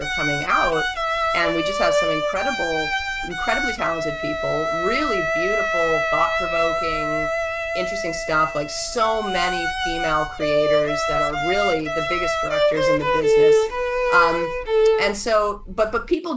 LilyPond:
\new Staff \with { instrumentName = "violin" } { \time 4/4 \tempo 4 = 127 fis''4 g''8 fis''8 e''4 d''4~ | d''4 g''2 fis''4 | e''1~ | e''1~ |
e''2. fis''4~ | fis''2 d''4 e''4 | f''4 e''4. d''8 c''8 b'8 | a'4 b'2 a'4 | }